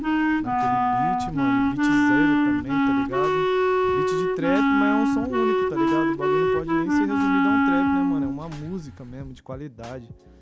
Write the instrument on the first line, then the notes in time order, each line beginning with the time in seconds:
clarinet
0.00 D#4
0.43 B3
1.33 C#4
1.75 D4
2.64 C#4
3.09 F#4
4.38 C#4
5.29 F#4
5.72 E4
6.17 F#4
6.65 E4
6.85 D4
7.06 C#4